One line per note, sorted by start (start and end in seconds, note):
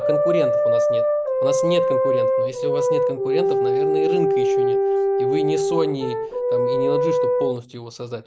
0.00 1.25 D5
1.25 2.52 C5
2.52 3.15 B4
3.15 5.98 G4
5.98 6.30 A4
6.32 7.56 B4